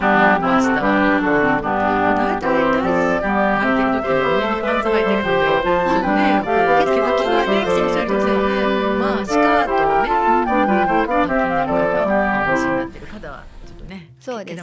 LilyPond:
<<
  \new Staff \with { instrumentName = "flute" } { \time 4/4 \tempo 4 = 149 g'4. a'8 b'4 a'4 | g'2 c''4 d''4~ | d''4 e''2.~ | e''4 g''4 a''4 g''4 |
f''4 e''4 f''8 e''8 d''4~ | d''2. f''4 | g''4 a''4 g''4. f''8 | e''8 f''8 d''2 c''4 | }
  \new Staff \with { instrumentName = "oboe" } { \time 4/4 d'4 e'8 fis'8 g'4 fis'4 | d'2 g'4 a'4 | g'2 c''4. d''8 | c''2. b'4 |
d''4 c''2. | b'2. d''4 | c''8 ais'8 a'4 d''8 b'8 c''8 d''8 | g'4 a'4 g'2 | }
  \new Staff \with { instrumentName = "clarinet" } { \time 4/4 b4 c'4 d'4. c'8 | b2 c'2 | b4 c'4 g'4 a'8 b'8 | a'4 g'4 f'8 e'8 d'4 |
g'2 f'8 g'8 a'4 | g'2. a'4 | g'4 f'4 d'8 f'8 e'8 d'8 | c'4. b16 a16 b4 e'4 | }
  \new Staff \with { instrumentName = "bassoon" } { \time 4/4 g4 c4 g4 d4 | g,2 e4 f4 | g4 c4 c'8 b8 a8 gis8 | a8 g8 f8 e8 f4 g4 |
a8 b8 c'8 b8 a8 g8 f4 | g2. d'4 | e'4 f'4 b8 g8 a8 b8 | c'4 f4 g4 c4 | }
>>